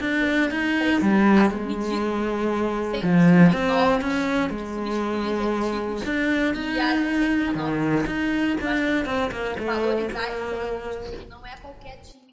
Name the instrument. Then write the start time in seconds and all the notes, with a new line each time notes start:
cello
0.00 D4
0.50 D#4
1.01 G3
1.50 G#3
3.02 F3
3.52 C4
4.01 C#4
4.49 G#3
6.05 D4
6.54 D#4
7.54 D#3
8.06 D#4
8.60 D4
9.05 C4
9.31 A#3
9.59 A3
10.11 A#3